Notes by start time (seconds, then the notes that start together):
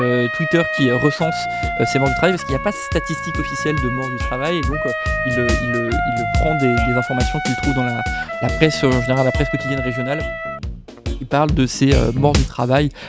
0.00 D#5
1.20 F5
2.37 C#5
4.72 D#5
5.90 F5
7.06 F#5
8.27 E5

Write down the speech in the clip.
Twitter qui recense ces morts du travail parce qu'il n'y a pas de statistique officielle de morts du travail et donc il, prend des, informations qu'il trouve dans la presse, en général la presse quotidienne régionale. Il parle de ces euh, morts du travail,